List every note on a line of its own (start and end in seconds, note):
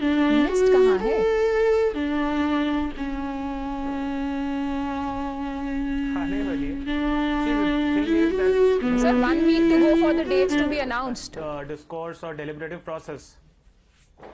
0.00 0.48 D4
0.48 0.96 F#4
1.00 1.94 A4
1.94 2.92 D4
2.97 6.86 C#4
6.86 8.06 D4
8.06 8.30 E4
8.30 8.79 F#4
8.81 9.26 B3
9.26 10.24 E4
10.25 10.49 F#4
10.49 10.73 D4